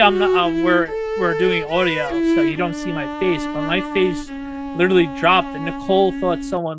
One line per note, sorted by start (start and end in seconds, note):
0.02 0.42 F#4
0.42 0.85 E4
0.87 1.69 A4
1.69 2.10 B4
2.10 2.53 E4
2.55 4.26 D4
4.26 6.57 C#4